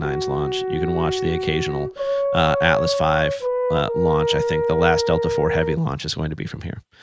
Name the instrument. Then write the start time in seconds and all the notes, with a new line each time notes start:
horn
0.00 F#4
1.96 C#5
3.40 B4
3.86 A#4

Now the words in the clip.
9s launch. You can watch the occasional uh, Atlas 5 uh, launch. I think the last Delta 4 Heavy launch is going to be from here.